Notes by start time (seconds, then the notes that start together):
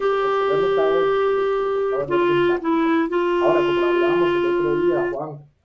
0.00 G4
2.08 F4
2.60 E4
3.08 F4